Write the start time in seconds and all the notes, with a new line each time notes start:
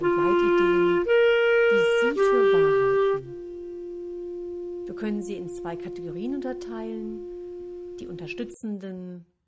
0.00 F4
1.05 A#4
2.15 G4
3.19 F4